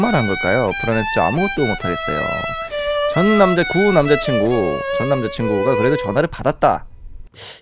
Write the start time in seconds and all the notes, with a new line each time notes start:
0.00 F#5
0.70 G5
0.91 A5
1.37 G5
1.58 F#5
1.80 E5
2.70 D5
3.13 E5
3.58 F#5
4.05 E5
4.24 D5
4.50 C#5
5.38 B4